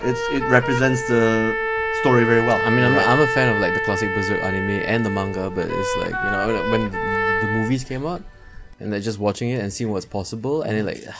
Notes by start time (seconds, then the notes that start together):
0.00 A#4
0.39 A4
0.60 A#4
0.81 A4
5.68 B4
6.11 F#4
6.48 B4
6.92 A4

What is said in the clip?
It's it represents the story very well. I mean, I'm, right. I'm a fan of like the classic Berserk anime and the manga, but it's like you know when- when the, the movies came out, and like just watching it and seeing what's possible, and then like mm.